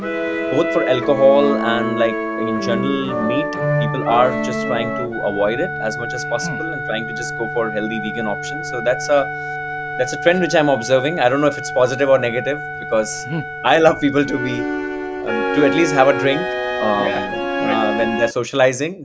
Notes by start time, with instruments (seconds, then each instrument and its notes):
0.00 double bass G#3, horn E4, clarinet B4, trumpet E5
1.02 double bass A3, clarinet A4, trumpet C#5
2.56 double bass G3
3.05 double bass F#3, horn D4, trumpet D5
3.58 double bass D3
4.05 trumpet E5
4.12 double bass A3
4.61 horn C#4
5.10 double bass D3, horn D4, trumpet F#5
14.26 double bass D4, horn F#4
15.25 double bass C#4, clarinet A#4, trumpet G#5
16.27 double bass B3, clarinet D#5
17.30 double bass C#4, horn F4, clarinet C#5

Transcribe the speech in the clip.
both for alcohol and like in general meat, people are just trying to avoid it as much as hmm. possible and trying to just go for healthy vegan options. So that's a that's a trend which I'm observing. I don't know if it's positive or negative because hmm. I love people to be um, to at least have a drink um, yeah, right. uh, when they're socializing.